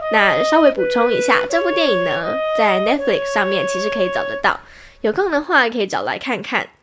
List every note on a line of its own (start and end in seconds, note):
0.00 0.73 D#5
0.75 1.49 B4
1.49 2.22 C#5
2.22 2.95 D#5
2.97 4.44 C#5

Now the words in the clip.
那稍微补充一下，这部电影呢，在 Netflix 上面其实可以找得到，有空的话可以找来看看。